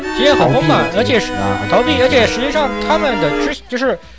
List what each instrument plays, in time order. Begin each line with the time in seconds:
0.00 cello D#4, violin F#4 A5, viola F#4
0.46 cello E4, viola E4, violin B4 G#5
0.93 cello B3, viola D#4, violin F#5
2.19 cello A#3
2.52 cello G#3
2.60 violin F5
3.07 cello A#3, viola D4, violin A#4
3.29 violin G#4